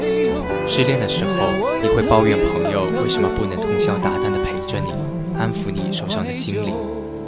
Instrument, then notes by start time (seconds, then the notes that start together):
violin
0.00 A4
0.41 B4
1.22 C#5
1.62 B4
1.81 A4
2.01 G#4
2.80 F#4
3.61 G#4
4.02 F#4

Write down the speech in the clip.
失恋的时候，你会抱怨朋友为什么不能通宵达旦的陪着你，安抚你受伤的心灵；